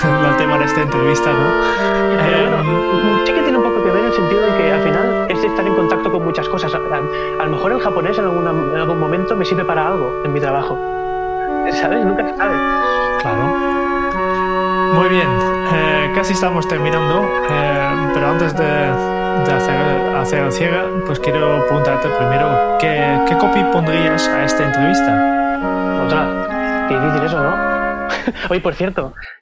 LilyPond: <<
  \new Staff \with { instrumentName = "flute" } { \time 4/4 \tempo 4 = 68 c''4 d''4 e''4 c''4 | d''4 e''4 cis''4 d''4~ | d''1 | fis''2 gis''2 |
ais''2. gis''4~ | gis''4 fis''2 cis''4 | dis''4 f''4 fis''4 dis''4 | f''4 dis''2 cis''4 | }
  \new Staff \with { instrumentName = "oboe" } { \time 4/4 g'8 a'8 ais'2 c''4 | ais'2 a'2~ | a'1~ | a'2 d''4 cis''4~ |
cis''2. dis''8 cis''16 dis''16 | cis''8 b'8 ais'2. | b'2 ais'4 gis'4~ | gis'4 ais'4 gis'8 fis'8 f'4 | }
  \new Staff \with { instrumentName = "clarinet" } { \time 4/4 dis'4 f'4 g'4 f'4~ | f'4 g'4 e'4 fis'4~ | fis'1~ | fis'2. f'4 |
fis'1~ | fis'16 f'8. fis'2.~ | fis'4 gis'4 cis'4 dis'4 | cis'2 c'4 gis4 | }
  \new Staff \with { instrumentName = "bassoon" } { \time 4/4 c'4 ais8 a8 g4 a4 | ais4 g4 a4 d4~ | d1~ | d4 d'4 cis'8 b8 cis'4 |
fis2. b4 | cis'4 fis2. | b4 gis4 ais4 c'4 | cis'4 fis4 gis4 cis4 | }
>>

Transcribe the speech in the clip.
el tema de esta entrevista, ¿no? Pero bueno, sí que tiene un poco que ver el sentido de que al final es estar en contacto con muchas cosas. A, a lo mejor el japonés en, alguna, en algún momento me sirve para algo en mi trabajo. ¿Sabes? Nunca se sabe. Claro. Muy bien, eh, casi estamos terminando, eh, pero antes de, de hacer, hacer el cierre, pues quiero preguntarte primero, ¿qué, ¿qué copy pondrías a esta entrevista? Otra, qué difícil eso, ¿no? Oye, por cierto,